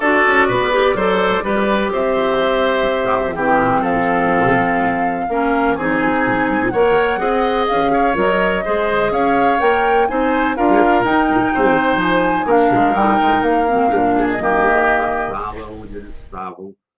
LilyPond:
<<
  \new Staff \with { instrumentName = "flute" } { \time 4/4 \tempo 4 = 125 d''1 | e''2. g''4 | f''1 | gis''2 fis''2 |
f''4 dis''2 f''4 | g''4 gis''4 f''4 g''4~ | g''4 gis''4 f''4 g''4 | f''4.~ f''16 dis''2~ dis''16 | }
  \new Staff \with { instrumentName = "oboe" } { \time 4/4 a'4 b'4 c''4 b'4 | c''2. g'4 | a'2. ais'4 | gis'2 cis''4 dis''4~ |
dis''8 cis''4. c''4 cis''4~ | cis''4 c''4 ais'2 | c''2 ais'2~ | ais'4. gis'8 g'2 | }
  \new Staff \with { instrumentName = "clarinet" } { \time 4/4 fis'4. g'8 a'4 g'4~ | g'2. c'4~ | c'2. cis'4 | dis'2 ais'4 gis'4~ |
gis'4 ais'4 gis'2 | ais'4 dis'4 f'4 dis'4~ | dis'2 d'4 dis'4~ | dis'8 c'8 d'4 ais2 | }
  \new Staff \with { instrumentName = "bassoon" } { \time 4/4 d'8 cis'8 b4 fis4 g4 | c'2. e4 | f2. ais4 | c'2 ais4 c'4 |
cis'4 fis4 gis4 cis'4 | ais4 c'4 d'4 dis'4 | c'4 f4 ais8 gis8 g8 gis8 | ais4 ais,4 dis2 | }
>>